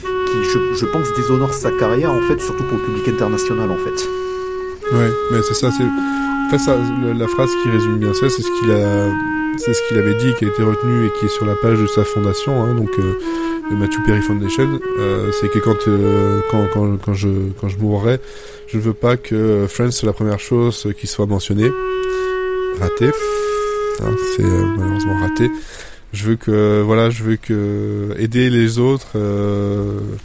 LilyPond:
\new Staff \with { instrumentName = "clarinet" } { \time 4/4 \tempo 4 = 75 fis'4 gis'4 fis'8 f'8 fis'4~ | fis'2 gis'4 cis'4~ | cis'4 f'4 fis'8 f'8 dis'4 | ais'4 gis'2. |
fis'8 e'8 dis'4 e'8 fis'8 gis'4 | a'4 gis'2.~ | gis'2. fis'4~ | fis'8 gis'16 a'16 gis'4 fis'8 e'8 dis'4 | }